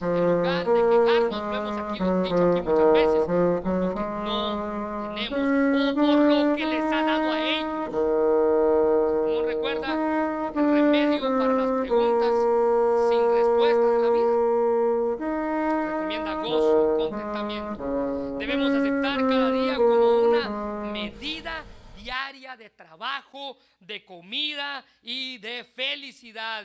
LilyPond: \new Staff \with { instrumentName = "bassoon" } { \time 4/4 \tempo 4 = 91 f4 ais4 gis4 fis8 f8 | dis4 f8 fis8 gis2 | cis'4 d'4 dis'2 | dis2. dis'4 |
d'4 c'4 ais2~ | ais2. dis'4~ | dis'4 dis4 gis4 cis4 | cis'4 c'4 ais4 gis4 | }